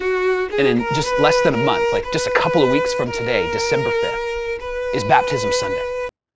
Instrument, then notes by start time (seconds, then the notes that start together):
violin
0.00 F#4
0.51 G#4
0.79 A#4
1.04 B4
1.51 A#4
2.04 B4
3.06 A#4
4.59 B4